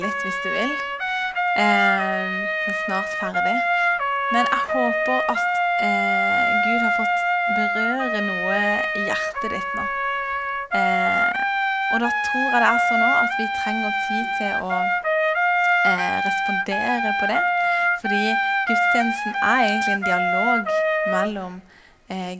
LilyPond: \new Staff \with { instrumentName = "trumpet" } { \time 4/4 \tempo 4 = 90 cis''4. fis''8 f''4 dis''4~ | dis''4 f''4 cis''4 dis''4 | f''1 | dis''2 cis''2 |
f''4 g''4 gis''4 f''4 | g''2 f''8 dis''8 f''4 | g''4 gis''8 g''8 f''4 g''4 | f''8 g''16 gis''16 g''4 f''4 dis''4 | }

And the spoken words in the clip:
litt hvis du vil. Eh, snart ferdig. Men jeg håper at eh, Gud har fått berøre noe i hjertet ditt nå. Eh, og da tror jeg det er sånn at vi trenger tid til å eh, respondere på det. Fordi gudstjenesten er egentlig en dialog mellom eh,